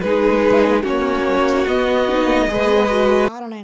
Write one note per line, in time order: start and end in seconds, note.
0.00 0.83 G#3
0.00 0.83 D#4
0.00 0.82 G#4
0.00 0.82 B4
0.82 1.66 A#3
0.82 1.65 C#4
0.82 2.47 F#4
0.82 1.67 C#5
1.67 2.49 B3
1.67 2.08 B3
1.67 3.28 D#5
2.08 2.48 D#4
2.48 3.28 G#3
2.48 2.89 G#4
2.48 3.28 B4
2.89 3.28 F#4